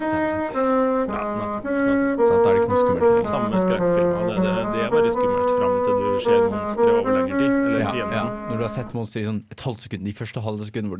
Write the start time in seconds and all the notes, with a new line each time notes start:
0.00 D#4
0.53 C4
1.07 G#3
1.63 C#4
2.17 A#3
2.67 B3
2.99 A#3
3.23 G#3
3.51 F#3
3.77 F3
4.35 F#3
4.61 G#3
4.90 A#3
5.13 B3
6.23 A#3
6.49 G#3
6.75 A#3
7.03 C4
7.28 C#4
7.82 G#3